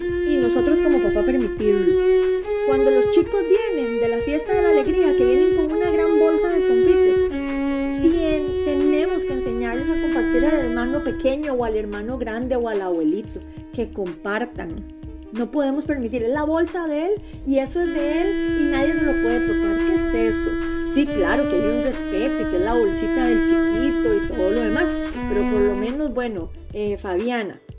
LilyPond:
\new Staff \with { instrumentName = "viola" } { \time 4/4 \tempo 4 = 74 f'2 fis'4 gis'4 | ais'4. gis'8 fis'4 gis'4 | fis'4 cis'4 fis'2 | e'2 dis'2~ |
dis'1~ | dis'2 e'2~ | e'2 d'4 dis'4 | e'2 dis'4 b4 | }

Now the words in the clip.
Y nosotros como papá permitirlo. Cuando los chicos vienen de la fiesta de la alegría, que vienen con una gran bolsa de confites, tenemos que enseñarles a compartir al hermano pequeño o al hermano grande o al abuelito, que compartan no podemos permitir, es la bolsa de él y eso es de él y nadie se lo puede tocar. ¿Qué es eso? Sí, claro que hay un respeto y que es la bolsita del chiquito y todo lo demás, pero por lo menos, bueno, eh, Fabiana,